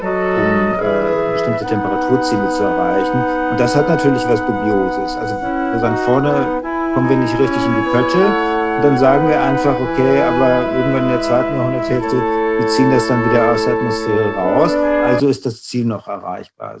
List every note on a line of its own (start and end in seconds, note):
0.00 0.81 F#3
0.00 0.76 F#4
0.00 0.77 A4
0.00 0.81 D#5
0.76 1.61 E3
0.76 1.56 G#4
0.76 7.37 B4
0.76 1.61 E5
1.61 5.40 B3
1.61 5.41 D#4
1.61 6.61 F#5
5.40 5.80 C#4
5.40 5.81 E4
5.80 6.20 D#4
5.80 6.21 F#4
6.21 6.61 B3
6.21 6.61 D#4
6.61 9.00 E4
6.61 7.02 E4
6.61 8.18 G#5
7.02 7.42 D#4
7.40 7.82 C#4
7.40 9.00 C#5
7.82 8.20 B3
8.18 8.97 A3
8.18 9.78 F#5
8.97 9.77 B3
8.97 9.80 D#4
8.97 11.99 B4
9.81 10.61 E3
9.81 14.42 E4
9.81 10.60 G#5
10.60 12.02 G#3
10.60 12.00 E5
11.99 14.39 A3
11.99 14.79 A4
11.99 14.41 C#5
14.39 15.19 B3
14.39 15.20 D4
14.39 15.20 D5
14.81 15.20 G#4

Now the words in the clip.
um äh, bestimmte Temperaturziele zu erreichen. Und das hat natürlich was Dubioses. Also wir sagen, vorne kommen wir nicht richtig in die Pötte und dann sagen wir einfach, okay, aber irgendwann in der zweiten Jahrhunderthälfte, die ziehen das dann wieder aus der Atmosphäre raus. Also ist das Ziel noch erreichbar.